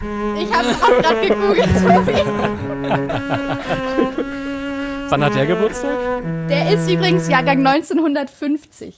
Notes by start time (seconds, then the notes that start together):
0.01 G#3
0.55 C#4
0.79 B3
1.03 A3
1.27 G#3
1.57 F#3
2.06 G#3
2.58 C#3
3.10 C#4
3.63 C4
4.13 C#4
5.16 G#3
5.41 A3
5.72 B3
6.22 E3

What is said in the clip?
Ich habe es auch gerade gegoogelt, Tobi. wann hat der Geburtstag? Der ist übrigens Jahrgang 1950.